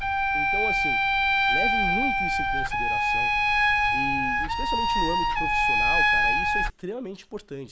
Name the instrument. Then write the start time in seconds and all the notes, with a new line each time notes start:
oboe
0.00 G5
2.71 G#5
4.49 A#5
5.35 G#5